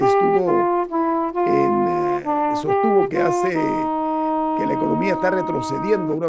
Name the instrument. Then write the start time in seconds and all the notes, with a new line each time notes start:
saxophone
0.00 G4
0.43 F4
0.88 E4
1.32 F4
2.22 D4
2.64 G4
3.10 F4
3.51 D#4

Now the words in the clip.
estuvo en, eh, sostuvo que hace que la economía está retrocediendo a una